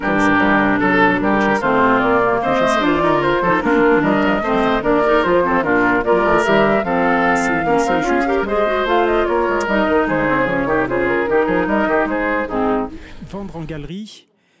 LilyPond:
<<
  \new Staff \with { instrumentName = "flute" } { \time 4/4 \tempo 4 = 149 ais'2 a'4 ais'4 | c''4 d''4 dis''4 d''4 | c''4 ais'4 dis''2 | d''4 c''4 ais'4 d''4 |
e''4 f''2.~ | f''4 dis''4 f''8 dis''8 cis''4 | dis''4 c''4 cis''4 c''8 ais'8~ | ais'4 dis''4 c''4 gis'4 | }
  \new Staff \with { instrumentName = "oboe" } { \time 4/4 g'2 a'4 g'4 | f'2 c''4. ais'8~ | ais'8 a'8 f'4 ais'4 c''4 | ais'4. a'8 f'4 ais'4~ |
ais'4 a'2 ais'4 | gis'8 ais'8 c''2 ais'4~ | ais'4 gis'4. g'8 gis'4 | g'8 gis'8 ais'8 g'8 gis'4 dis'4 | }
  \new Staff \with { instrumentName = "clarinet" } { \time 4/4 d'1 | c'4. ais4 a8 f'4~ | f'8 dis'8 d'2 c'4 | d'8 dis'8 f'8 c'8 d'4 f'4 |
g'4 c'2 cis'8 dis'8 | f'8 g'8 gis'8 fis'8 f'2 | dis'2 cis'8 dis'8 f'4 | dis'2. c'4 | }
  \new Staff \with { instrumentName = "bassoon" } { \time 4/4 g,4 g4 fis4 g4 | a4 ais4 c'4 d'8 dis'8 | f'8 f8 ais4 g4 a4 | ais4 f4 ais,4 ais8 a8 |
g4 f2 ais8 c'8 | cis'4 gis4 a4 ais8 gis8 | g8 dis8 gis8 c'8 f8 dis8 cis4 | dis8 f8 g8 dis8 gis4 gis,4 | }
>>